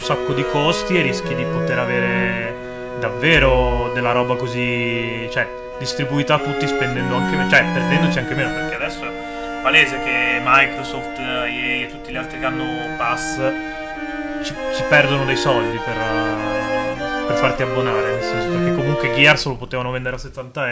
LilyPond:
<<
  \new Staff \with { instrumentName = "violin" } { \time 4/4 \tempo 4 = 99 dis''2 cis''2 | dis''1~ | dis''2~ dis''8 f''4 fis''8~ | fis''8 gis''4 fis''4 f''4.~ |
f''1 | g''1 | gis''2 g''4 gis''4 | g''8 f''8 dis''4 f''8 dis''8 d''4 | }
  \new Staff \with { instrumentName = "violin" } { \time 4/4 b'2. ais'4 | b'1~ | b'2~ b'8 gis'4 ais'8~ | ais'8 b'4 ais'2~ ais'8~ |
ais'1~ | ais'1 | c''4 ais'2 c''4 | d''4 c''2 ais'4 | }
  \new Staff \with { instrumentName = "viola" } { \time 4/4 fis'4 gis'2 fis'4~ | fis'1~ | fis'2~ fis'8 cis'4.~ | cis'8 d'4 dis'4 d'4.~ |
d'1 | dis'1~ | dis'4 f'4 dis'2 | d'4 g'4 f'2 | }
  \new Staff \with { instrumentName = "cello" } { \time 4/4 b8 ais8 gis8 fis8 e4 fis4 | b,1~ | b,4. b4 cis'4 fis8~ | fis8 f4 dis4 ais4.~ |
ais1 | dis2 dis'4 d'4 | c'4 d'4 dis'4 c'4 | b4 c'8 ais8 a8 f8 ais4 | }
>>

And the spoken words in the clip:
sacco di costi e rischi di poter avere davvero della roba così, cioè, distribuita a tutti spendendo anche meno, cioè, perdendoci anche meno, perché adesso è palese che Microsoft, EA e tutti gli altri che hanno pass ci, ci perdono dei soldi per, uh, per farti abbonare, nel senso, perché comunque Gears lo potevano vendere a 70